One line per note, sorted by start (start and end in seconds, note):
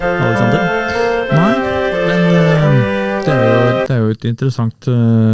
0.00 0.30 F3
0.00 1.30 A4
0.00 2.58 C5
0.00 1.24 F5
0.32 0.65 G3
0.66 0.93 A3
0.93 1.25 A#3
1.28 1.90 C4
1.28 1.92 G4
1.28 1.60 E5
1.61 3.22 D5
1.90 2.55 F3
1.90 2.57 A4
2.59 3.25 G3
2.59 3.86 G4
2.59 3.22 B4
3.22 3.86 C4
3.22 3.86 C5
3.22 3.86 D#5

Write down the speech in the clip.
Alexander? Nei, men det er jo, det er jo et interessant